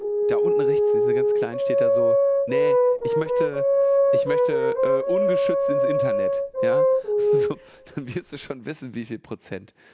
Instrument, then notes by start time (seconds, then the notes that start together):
horn
0.00 G#4
1.50 C#5
2.48 B4
3.01 A#4
3.25 B4
3.52 C#5
4.25 B4
4.50 A#4
4.75 C5
5.00 C#5
6.53 C5
7.04 G#4